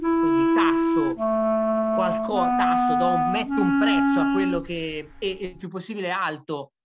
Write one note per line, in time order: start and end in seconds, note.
0.00 1.15 E4
1.15 2.31 A3
2.31 3.46 B3
3.46 4.61 C#4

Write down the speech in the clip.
quindi tasso, qualco, tasso do un, metto un prezzo a quello che è il più possibile alto